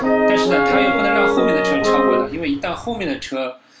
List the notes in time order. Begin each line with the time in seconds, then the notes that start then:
0.00 C4 D#4 G#4 D#5
0.44 C#4 F5
0.70 C4
0.91 A#3 A#4
1.14 G#3
1.35 F#3 D#5
1.80 G#3 C4 G#4
2.04 F#4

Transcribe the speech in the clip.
但是呢，他又不能让后面的车超过他，因为一旦后面的车